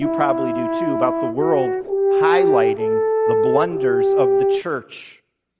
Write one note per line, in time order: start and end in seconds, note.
0.00 1.36 E4
1.36 1.82 F#4
1.87 2.77 G4
2.77 3.69 A4
3.70 4.62 G4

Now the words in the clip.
you probably do too, about the world highlighting the blunders of the church